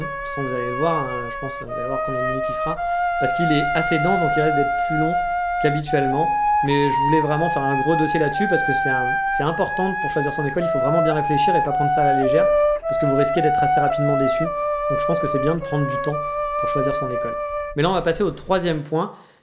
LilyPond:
\new Staff \with { instrumentName = "flute" } { \time 4/4 \tempo 4 = 108 cis''2. dis''4~ | dis''4 f''2.~ | f''2~ f''8 fis''8 gis''4 | ais''4 gis''2 g''4~ |
g''4 gis''2 e''4 | gis''4 fis''4 d''4 e''4 | fis''4 e''4 d''2 | cis''4 d''2. | }